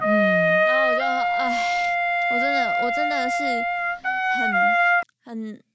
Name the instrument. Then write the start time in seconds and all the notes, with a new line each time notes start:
trumpet
0.00 D#5
0.99 F5
4.03 F#5
4.52 F5